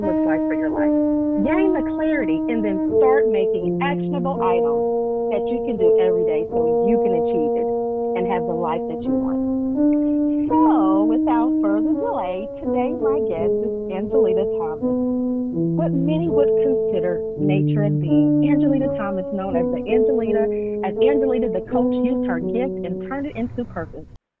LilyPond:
\new Staff \with { instrumentName = "tuba" } { \time 4/4 \tempo 4 = 83 dis'4 d'4 dis'2 | a4 f4 ais2 | a4 ais2.~ | ais8 c'4 d'4 dis'4.~ |
dis'8 cis'4 b8 a8 gis4 a8~ | a8 b4 e4 a4. | d4 d'4 cis'4 b8 a8 | gis4 a4 b4 fis4 | }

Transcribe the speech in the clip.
looks like for your life. Gain the clarity and then start making actionable items that you can do every day so you can achieve it and have the life that you want. So, without further delay, today my guest is Angelita Thomas. What many would consider nature of being. Angelita Thomas, known as the Angelita, as Angelita the coach, used her gift and turned it into purpose.